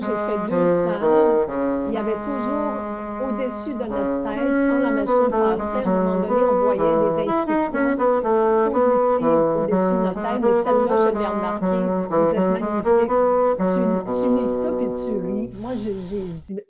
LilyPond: \new Staff \with { instrumentName = "bassoon" } { \time 4/4 \tempo 4 = 124 gis4 f4 dis4 cis4 | gis1 | cis4 cis'4. b8 a8 gis8 | fis4 b4 e4 e'8 dis'8 |
cis'8 b8 a4 b4 e4 | fis4 gis8 ais8 b8 a8 gis4 | fis4 e8 fis8 gis8 ais8 b4 | fis4 b,2. | }